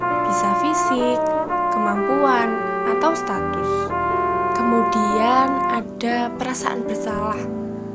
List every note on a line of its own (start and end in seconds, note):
0.00 0.97 F4
0.99 1.47 D#4
1.48 1.94 F4
1.94 3.88 G4
3.89 5.82 F4